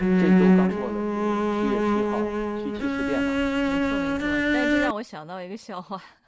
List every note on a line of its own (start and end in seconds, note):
0.00 0.69 F#3
0.69 2.79 G#3
2.79 4.20 C#4
4.20 4.90 D4